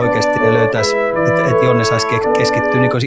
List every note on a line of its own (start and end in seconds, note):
0.00 0.39 B3
0.00 0.73 D4
0.00 0.74 D5
0.00 0.38 D5
0.38 0.75 A3
0.38 0.75 C#5
0.75 1.12 G#3
0.75 2.22 E4
0.75 1.82 B4
0.75 1.13 E5
1.13 1.48 E3
1.13 1.47 D5
1.47 2.21 A3
1.47 2.20 C#5
1.82 2.55 A4
2.22 2.95 B3
2.22 2.95 D4
2.22 2.95 D5
2.58 2.94 G#4